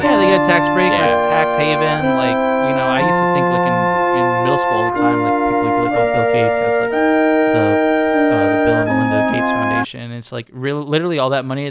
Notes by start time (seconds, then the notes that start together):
0.00 D4 F4 D5 A5
0.99 A#3 G5
1.99 C4 E4 C5
2.94 F3 F4 A5
3.93 F4
4.94 D4 A#4 F5
5.90 A#3 A#4 D5
6.90 D#4 D#5 G5
8.12 D4
8.86 C4 D#4 G#5
9.36 F4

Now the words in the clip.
yeah they get a tax break or Yeah. it's a tax haven like you know i used to think like in in middle school all the time like people would be like oh bill gates has like the uh the bill and melinda gates foundation and it's like real literally all that money